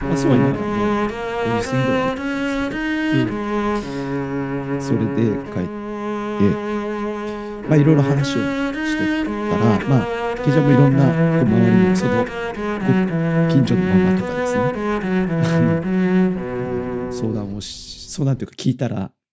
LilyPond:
\new Staff \with { instrumentName = "cello" } { \time 4/4 \tempo 4 = 110 cis4 gis4 ais4 c'4 | cis'4 dis'4 gis4 cis4~ | cis2 gis2~ | gis2 cis4 cis'4 |
dis'4 gis4 ais4 b4 | e4 fis4 b8 ais8 gis8 fis8 | e4 fis4 b4 gis8 fis8 | e4 fis4 b,2 | }